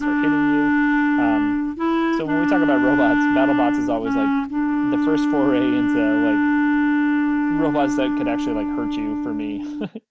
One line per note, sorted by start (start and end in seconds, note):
0.00 1.76 D4
1.76 2.21 E4
2.25 4.01 D4
4.01 4.46 C#4
4.49 9.86 D4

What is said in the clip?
start hitting you. Um, so when we talk about robots battlebots is always like the first foray into like robots that could actually like hurt you for me.